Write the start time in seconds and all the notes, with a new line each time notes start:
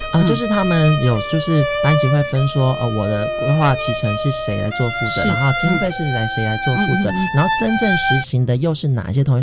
0.00 D#5
1.16 D5
2.35 D#5
4.71 F5
5.89 G5
7.07 A5
7.67 G5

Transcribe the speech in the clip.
啊，就是他们有，就是班级会分说，呃，我的规划。提成是谁来做负责？然后经费是来谁来做负责？然后真正实行的又是哪些同学？